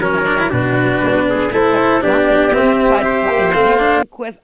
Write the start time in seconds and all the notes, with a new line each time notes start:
0.00 F#3 C#4 A#4 C#5
0.25 D4
0.37 E4
0.49 B2 D4 F#4 B4
1.03 B3
1.29 G#4
1.50 A3 E4 A4 C5
2.01 B3 D4 G4 D5
2.52 C4 E5
3.01 G4 C5
3.28 A#3
3.52 A3 C4 F5
3.78 D4